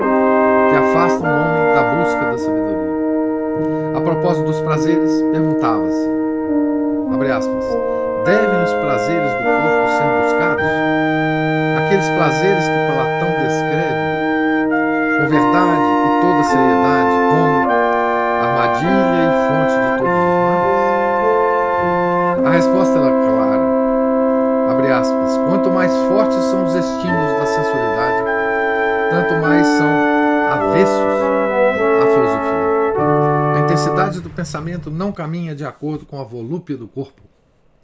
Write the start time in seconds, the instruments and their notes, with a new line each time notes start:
0.00 tuba C4, trombone D#4, horn G4, trumpet C5
1.19 tuba A#3, trombone D4, horn A#4, trumpet F5
2.35 trombone D#4, tuba D#4, trumpet G5
3.55 tuba D#3
4.72 tuba D#4
6.46 tuba D4
7.04 tuba C4, horn C5
7.68 tuba A#3
8.24 tuba G#3, trumpet F5
9.40 tuba A#3, trombone D4, horn A#4
10.57 tuba D#3, trombone D#4, trumpet G5
14.12 tuba D#4
14.70 trumpet F5
15.29 tuba D4, trombone F4, trumpet A#5
16.47 tuba C4, horn A4, trumpet A5
17.63 tuba A#3, horn D5, trumpet G5
18.82 tuba C4, trombone E4, horn C5
20.01 tuba F3, trombone F4, trumpet A5
20.61 tuba G3
21.20 tuba A3
21.80 tuba F3
22.35 tuba C4, trombone E4, trumpet G5
27.06 tuba C#4, horn A4, trumpet A5
28.25 trumpet G5
29.42 tuba D4, trombone D4, trumpet F#5
30.57 tuba G3, trumpet E5
30.63 horn B4
31.18 trombone C#4
31.48 trombone B3
31.75 tuba A3, trombone C#4, horn A4
32.94 tuba D3, trombone F#4, trumpet D5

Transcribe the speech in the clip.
que afastam o homem da busca da sabedoria. A propósito dos prazeres, perguntava-se: aspas, devem os prazeres do corpo ser buscados? Aqueles prazeres que Platão descreve com verdade e toda seriedade como armadilha e fonte de todos os males? A resposta é clara. Abre aspas. Quanto mais fortes são os estímulos da sensualidade, tanto mais são avessos à filosofia. A intensidade do pensamento não caminha de acordo com a volúpia do corpo.